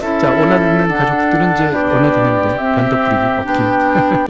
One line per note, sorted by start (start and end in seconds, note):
0.00 0.86 C#4
0.00 0.87 E4
0.00 1.72 A4
0.00 0.86 E5
0.86 1.71 D4
0.86 2.58 D4
0.86 1.72 F#5
1.71 2.57 B3
1.71 4.26 G4
1.71 2.57 D5
2.57 3.43 C4
2.57 3.45 C4
2.57 3.43 E5
3.43 4.26 B3
3.43 4.26 D4
3.43 4.26 G5